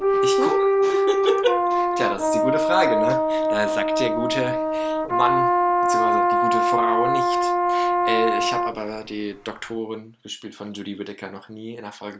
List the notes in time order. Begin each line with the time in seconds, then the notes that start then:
0.00 G4
1.45 F4
2.18 D#4
5.09 F4